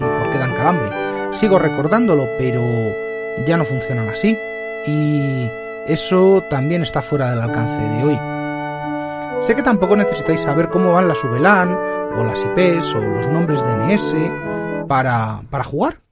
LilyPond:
<<
  \new Staff \with { instrumentName = "trumpet" } { \time 4/4 \tempo 4 = 129 d''2 g''8 fis''16 g''16 fis''4 | e''1~ | e''1~ | e''1 |
fis''1~ | fis''4 e''2 cis''4~ | cis''4 d''4 b'4 a'4 | g'4 a'4 b'2 | }
  \new Staff \with { instrumentName = "horn" } { \time 4/4 fis'8 g'8 a'4 b'4 a'4~ | a'1~ | a'1~ | a'1~ |
a'1 | b'2 gis'4 a'4~ | a'2~ a'8 g'4 fis'8~ | fis'8 e'16 d'16 cis'4 fis'4 e'8 d'8 | }
  \new Staff \with { instrumentName = "trombone" } { \time 4/4 a4 d'2. | cis'1~ | cis'1~ | cis'1 |
d'1~ | d'4 b4 e'2~ | e'4 d'2~ d'8. c'16 | b4 a2 gis4 | }
  \new Staff \with { instrumentName = "tuba" } { \time 4/4 d8 e8 fis4 g4 d4 | a1~ | a1~ | a1 |
d2. d'4 | b4 gis4 e4 a4~ | a8 g8 fis4 g4 d4 | e4 fis8 e8 d4 e4 | }
>>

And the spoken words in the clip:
y por qué dan calambre. Sigo recordándolo, pero ya no funcionan así. Y eso también está fuera del alcance de hoy. Sé que tampoco necesitáis saber cómo van las VLAN o las IPs o los nombres DNS para, para jugar,